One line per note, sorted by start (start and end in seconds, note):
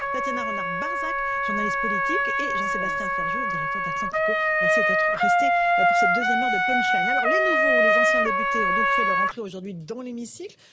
0.00 4.12 C#5
4.12 5.16 D#5
5.19 6.21 F5
6.21 7.24 F#5
7.24 8.25 D#5
8.25 9.28 C#5